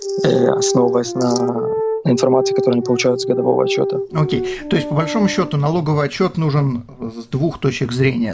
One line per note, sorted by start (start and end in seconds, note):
0.00 1.02 G4
1.03 1.27 F4
1.27 1.52 G4
1.52 2.03 A4
2.05 2.79 G4
2.79 3.04 F#4
3.07 4.09 G4
4.09 4.58 F#4
4.58 5.60 D4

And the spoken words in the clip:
э, основываясь на информации, которую они получают с годового отчета. Окей. Okay. То есть, по большому счету, налоговый отчет нужен с двух точек зрения.